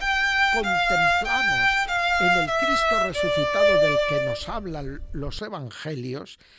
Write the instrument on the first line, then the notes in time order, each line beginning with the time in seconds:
violin
0.00 G5
0.63 F5
1.24 G5
1.87 F5
2.47 E5
3.14 D5